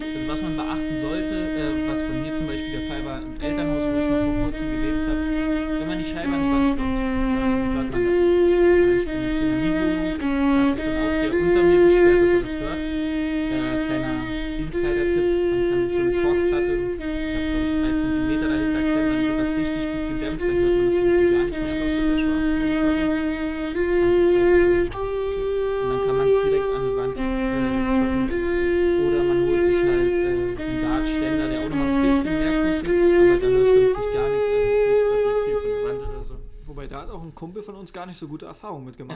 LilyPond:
\new Staff \with { instrumentName = "viola" } { \time 4/4 \tempo 4 = 53 dis'2. d'4 | dis'4. cis'8 c'4 f'4 | dis'4 cis'8 dis'8 f'4 dis'4~ | dis'4 f'2 dis'4~ |
dis'2 f'4 dis'4~ | dis'4 f'4 g'2 | c'4 f'2 dis'4 | cis'8 dis'8 f'8 fis'8 gis'2 | }